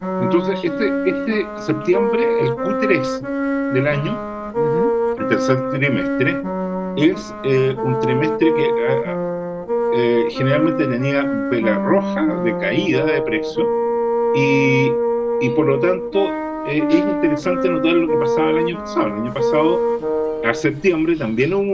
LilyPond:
\new Staff \with { instrumentName = "bassoon" } { \time 4/4 \tempo 4 = 93 fis4 cis'4 gis4 ais4 | c'4 cis'4 gis4 ais4 | c'4 cis'4 fis4 gis4 | a4 ais4 f4 ais4 |
c'4 cis'4 g4 f4 | dis4 ais2.~ | ais4 dis'4 d'4 c'4 | ais4 gis4 ais4 dis4 | }